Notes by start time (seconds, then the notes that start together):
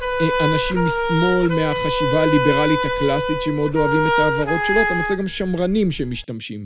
0.00 B4
0.75 A#4
1.49 B4
3.74 A#4
4.45 G#4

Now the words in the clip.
אנשים משמאל מהחשיבה הליברלית הקלאסית שמאוד אוהבים את העברות שלו, אתה מוצא גם שמרנים שמשתמשים